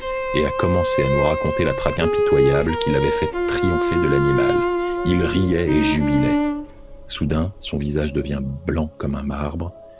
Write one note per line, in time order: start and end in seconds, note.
0.00 1.98 C5
1.98 2.65 G#4
2.67 3.32 A#4
3.32 5.65 F4
5.65 5.98 D#4
5.98 6.65 D4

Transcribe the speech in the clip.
et a commencé à nous raconter la traque impitoyable qui l'avait fait triompher de l'animal. Il riait et jubilait. Soudain, son visage devient blanc comme un marbre